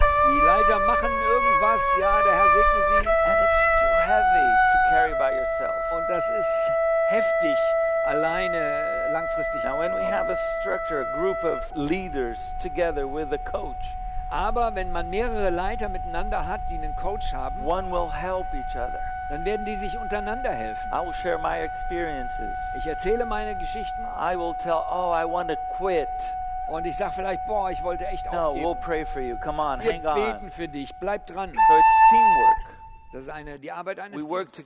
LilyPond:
\new Staff \with { instrumentName = "flute" } { \time 4/4 \tempo 4 = 59 d''4 cis''4 d''4 e''4 | fis''4 e''2.~ | e''2.~ e''8 fis''8~ | fis''1~ |
fis''1~ | fis''1~ | fis''1~ | fis''2. a''4 | }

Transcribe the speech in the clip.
Die Leiter machen irgendwas, ja, der Herr segne sie. And it's too heavy to carry by yourself. Und das ist heftig, alleine äh, langfristig. Now, when we have a structure, a group of leaders together with a coach, Aber wenn man mehrere Leiter miteinander hat, die einen Coach haben, One will help each other. dann werden die sich untereinander helfen. I will share my experiences. Ich erzähle meine Geschichten I will tell, oh, I want to quit. und ich sage vielleicht, boah, ich wollte echt No, we'll aufgeben. pray for you. Come on, Wir hang beten on. für dich, bleib dran. So it's teamwork. Das ist eine, die Arbeit eines We work Teams.